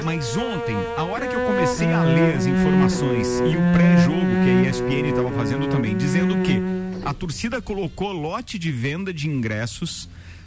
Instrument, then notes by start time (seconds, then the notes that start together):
cello
0.00 A#3
1.18 B3
1.77 E3
2.34 F#3
2.94 B2
3.52 F3
4.10 F#3
4.68 B2
5.29 C#3
5.84 F#3